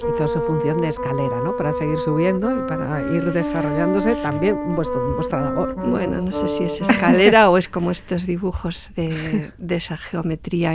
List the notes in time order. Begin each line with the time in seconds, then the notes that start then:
0.00 A#3
0.95 B3
2.40 C4
2.89 C#4
3.37 D4
4.81 B3
5.29 C4
5.75 F#3
6.29 D3
6.78 G3